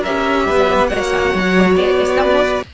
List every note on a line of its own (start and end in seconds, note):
0.00 0.48 C#4
0.00 0.90 G4
0.00 0.43 A#4
0.00 0.86 E5
0.46 0.92 B3
0.46 0.90 B4
0.86 1.34 A#3
0.86 2.63 F#4
0.86 2.19 C#5
0.86 1.73 F#5
1.34 1.75 F#3
1.75 2.62 B3
1.75 2.63 D5
2.19 2.63 B4